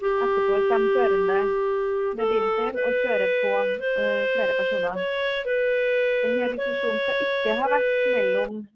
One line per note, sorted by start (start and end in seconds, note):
0.00 2.16 G4
2.16 2.71 A4
2.73 3.79 B4
3.79 4.89 C5
4.94 5.44 C#5
5.44 6.55 B4
6.57 7.64 C#5
7.64 8.47 B4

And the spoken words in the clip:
etterpå kommer kjørende med bilen sin og kjører på uh, flere personer. denne diskusjonen skal ikke ha vært mellom